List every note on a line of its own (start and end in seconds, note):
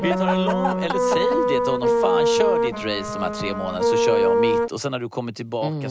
0.00 0.90 F#3
0.90 1.80 B3
1.81 2.70 A#3
2.71 3.78 G#3
3.78 4.68 A#3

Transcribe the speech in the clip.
Vi tar en lång, eller säg det till honom, fan kör ditt race de här tre månaderna så kör jag mitt och sen när du kommer tillbaka Mm.